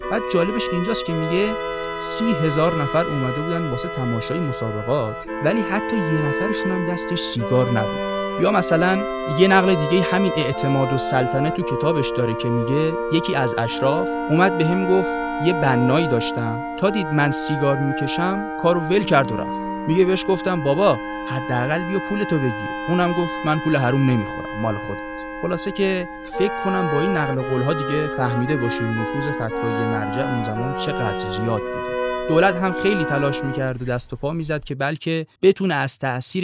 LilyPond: <<
  \new Staff \with { instrumentName = "flute" } { \time 4/4 \tempo 4 = 57 dis''4 e''2.~ | e''4 c''2 d''4 | e''2 f''4 d''4~ | d''4 f''2. |
g''2 ais''4 gis''4~ | gis''1~ | gis''4 g''4 gis''2 | fis''2 dis''4 b'4 | }
  \new Staff \with { instrumentName = "oboe" } { \time 4/4 b'1~ | b'4 a'2 b'4 | c''2. ais'4~ | ais'1~ |
ais'2. c''4~ | c''1~ | c''4 cis''4 dis''8. cis'16 gis'4 | cis''8 b'8 ais'4 b'4 fis'4 | }
  \new Staff \with { instrumentName = "clarinet" } { \time 4/4 fis'4 gis'2.~ | gis'4 e'2 g'4~ | g'2 f'2~ | f'4 d'2. |
dis'1~ | dis'1~ | dis'4 ais'4 gis'4 f'8 dis'8 | cis'4 fis'2 dis'4 | }
  \new Staff \with { instrumentName = "bassoon" } { \time 4/4 b4 e2.~ | e4 a2 g4 | c'4 ais4 a4 ais4~ | ais1 |
dis'2 g4 gis4~ | gis1~ | gis4 ais4 c'4 cis'8 b8 | ais8 gis8 fis4 b4 b,4 | }
>>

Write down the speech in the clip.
بعد جالبش اینجاست که میگه سی هزار نفر اومده بودن واسه تماشای مسابقات ولی حتی یه نفرشون هم دستش سیگار نبود. یا مثلا یه نقل دیگه همین اعتماد و سلطنه تو کتابش داره که میگه یکی از اشراف اومد به هم گفت یه بنایی داشتم. تا دید من سیگار می‌کشم کارو ول کرد و رفت. میگه بهش گفتم بابا حداقل بیا پولتو بگیر. اونم گفت من پول حروم نمی‌خورم مال خودت. خلاصه که فکر کنم با این نقل قولها دیگه فهمیده باشیم نفوذ فتوایی مرجع اون زمان چقدر زیاد بوده. دولت هم خیلی تلاش می‌کرد و دست و پا می‌زد که بلکه بتونه از تاثیر